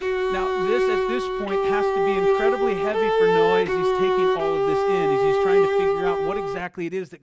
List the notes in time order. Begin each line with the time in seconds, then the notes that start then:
0.00 F#4
1.47 G4
2.92 A4
3.67 F#4
4.39 G4